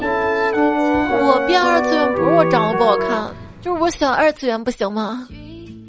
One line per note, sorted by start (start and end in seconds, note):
0.00 0.54 C#4
0.00 0.55 E4
0.00 0.77 A4
0.00 0.52 A5
0.52 1.08 D4
0.52 1.60 F#5
0.77 1.04 B4
1.08 1.60 A#3
1.08 1.59 C#4
1.08 1.62 C#5
1.59 2.15 B3
1.59 2.13 F#4
1.59 2.69 B4
1.59 2.16 D5
2.13 2.69 E3
2.13 2.67 G4
2.13 3.24 C#5
2.69 3.23 F#3
2.69 2.98 F#4
2.69 3.23 A#4
2.98 3.25 E4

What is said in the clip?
那我变二次元不是我长得不好看，就是我喜欢二次元，不行吗？